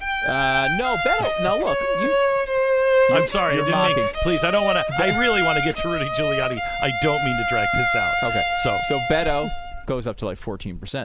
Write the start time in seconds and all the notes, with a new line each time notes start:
0.00 G5
0.83 F5
1.21 D#5
1.66 C#5
2.46 C5
3.31 C#5
4.14 D#5
4.91 F5
5.75 D#5
6.56 F5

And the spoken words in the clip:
Uh, no, Beto. now look, you. I'm sorry, I didn't mocking. mean. Please, I don't want to. I really want to get to Rudy Giuliani. I don't mean to drag this out. Okay, so so Beto goes up to like 14 percent